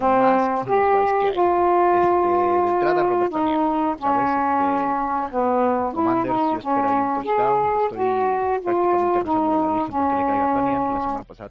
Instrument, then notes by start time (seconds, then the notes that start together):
saxophone
0.00 C4
0.66 G4
1.32 F4
3.29 D#4
3.97 C#4
5.30 B3
5.93 E4
6.25 D#4
6.61 C#4
7.24 G#4
7.94 F#4
8.60 F4
9.23 D#4
9.88 C#4